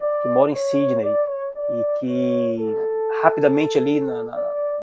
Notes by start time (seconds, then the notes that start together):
0.00 D5
0.52 C#5
1.02 D5
1.26 C#5
1.55 D5
2.06 C#5
2.56 A4
4.33 D5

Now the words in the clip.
que mora em Sydney e que rapidamente ali na, na,